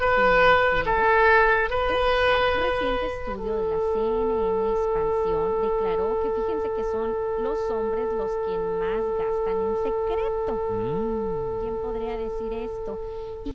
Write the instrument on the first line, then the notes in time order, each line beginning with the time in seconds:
oboe
0.00 B4
0.85 A4
1.70 B4
3.37 A4